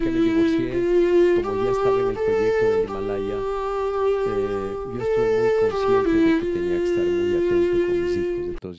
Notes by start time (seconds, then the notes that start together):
0.00 E4
0.72 F4
1.43 G4
2.15 A4
2.88 G4
4.99 A4
5.70 G4
6.05 E4
6.40 F4